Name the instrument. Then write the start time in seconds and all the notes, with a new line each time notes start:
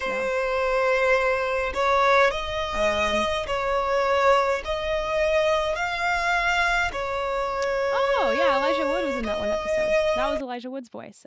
violin
0.00 C5
1.74 C#5
2.31 D#5
3.46 C#5
4.65 D#5
5.75 F5
6.92 C#5
9.23 D#5